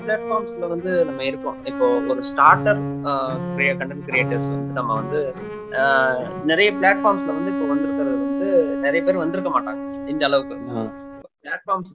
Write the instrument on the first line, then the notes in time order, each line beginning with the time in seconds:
double bass
0.00 A#3
0.81 C4
1.63 C#4
2.48 C#3
3.30 F3
4.16 C#3
4.97 F#3
5.40 G#3
5.79 A#3
6.23 F#3
6.63 C#4